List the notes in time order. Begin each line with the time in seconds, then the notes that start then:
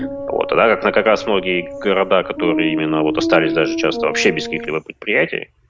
0.00 C#4
2.36 D#4
3.17 E4
3.92 A#3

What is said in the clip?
Вот, тогда как на как раз многие города, которые именно вот остались даже часто вообще без каких-либо предприятий,